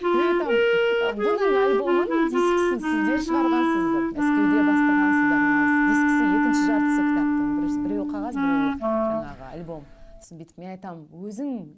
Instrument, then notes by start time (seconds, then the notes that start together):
clarinet
0.00 F4
0.45 A#4
1.17 G#4
1.38 G4
1.83 F4
2.07 E4
2.31 F4
2.79 D#4
3.24 E4
4.13 D4
8.31 C#4
8.78 A3